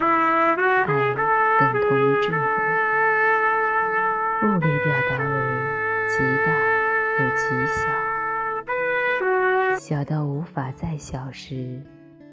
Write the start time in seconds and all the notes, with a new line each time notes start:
0.00 E4
0.57 F#4
0.87 G#4
1.16 A4
1.73 G#4
2.31 A4
4.61 B4
5.18 A4
8.67 B4
9.20 F#4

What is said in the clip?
爱等同于智慧。物理表达为极大又极小，小到无法再小时，